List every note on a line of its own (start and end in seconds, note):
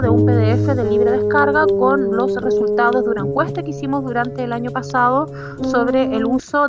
0.00 0.79 G#2
0.81 1.60 G#3
1.60 2.40 G3
2.40 3.18 G#3
3.18 5.58 C#3
5.59 6.39 C4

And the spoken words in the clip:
de un PDF de libre descarga con los resultados de una encuesta que hicimos durante el año pasado sobre el uso